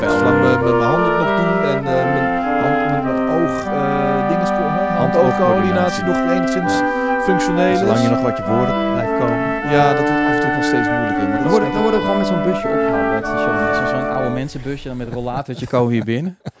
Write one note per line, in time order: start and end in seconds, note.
0.00 0.58 A#2
0.00 0.58 D4
0.00 0.63 F4
0.00 0.61 A#4
0.58 0.88 A#3
0.58 1.19 F4
0.58 1.81 A#4
0.58 1.21 D5
0.93 1.22 A3
1.21 1.82 G3
1.21 1.82 G4
1.21 1.81 E5
1.81 2.43 F3
1.81 3.61 C4
1.81 2.41 A4
1.81 3.03 F5
2.41 3.02 D3
2.41 3.01 G#4
3.02 3.62 C3
3.02 8.40 G4
3.02 3.63 D#5
3.61 6.02 G3
3.61 6.01 B3
3.61 6.01 D5
6.01 6.61 C4
6.01 6.61 E5
6.61 7.79 B3
6.61 6.91 D4
6.61 7.51 G5
6.91 7.21 C4
7.24 7.80 D4
7.54 7.83 F5
7.79 8.39 C4
7.79 8.40 C4
7.79 9.61 E5
8.40 9.01 G3
8.40 8.71 B3
8.40 9.00 B4
8.71 9.01 E4
9.01 9.61 A3
9.01 9.61 C#4
9.01 11.41 A4
9.61 10.82 D3
9.61 12.61 D4
9.61 12.01 F#5
10.83 11.12 D4
11.12 11.42 C#4
11.42 11.71 B3
11.42 12.62 B4
11.73 12.01 A3
12.01 12.61 G3
12.01 13.21 E5
12.62 13.21 A3
12.62 13.21 C#4
12.62 12.92 A4
12.92 13.21 G4
13.21 14.41 D3
13.21 14.41 A3
13.21 14.41 F#4
13.21 14.41 D5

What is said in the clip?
wel, Zolang joh. mijn mijn handen het nog doen en eh, mijn, hand, mijn, mijn oog... eh dingen Hand-oogcoördinatie. hand-oogcoördinatie nog enigszins Ja. functioneel is. Zolang je nog wat je woorden blijft komen. Ja, dat wordt af en toe ook wel steeds moeilijker. Maar dat Dan worden, dan worden we gewoon met zo'n busje opgehaald bij het station. Met zo'n zo'n oude mensenbusje, dan met een rollatortje komen hier binnen.